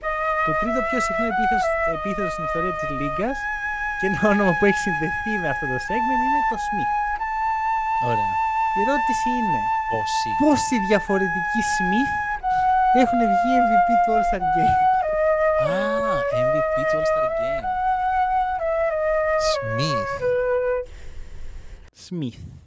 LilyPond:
\new Staff \with { instrumentName = "flute" } { \time 4/4 \tempo 4 = 92 dis''4 e''4 fis''8 e''8 dis''4~ | dis''4 gis''2.~ | gis''4 a''4 gis''4 a''4~ | a''1~ |
a''4 gis''2 fis''4 | f''2 fis''4 dis''4 | cis''4 dis''4. e''8 fis''4~ | fis''8 e''8 dis''4 cis''4 b'4 | }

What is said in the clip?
Το τρίτο πιο συχνό επίθετο, επίθετο στην ιστορία της Λίγκας και ένα όνομα που έχει συνδεθεί με αυτό το segment είναι το Smith. Ωραία. Η ερώτηση είναι Πόσοι. πόσοι διαφορετικοί Smith έχουν βγει MVP του All-Star Game; Α, MVP του All-Star Game. Smith. Smith.